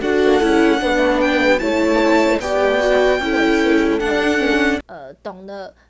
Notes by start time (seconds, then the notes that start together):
0.00 D4 F#4 A4 F#5
0.41 C#4 E4
0.78 B3 D4
0.84 B4
1.20 G5
1.59 A3 E4 C#5 A5
2.39 B3 G4 D5 G5
2.79 F#4
3.19 C#4 E4 A4
3.99 D4 F#5
4.37 C#4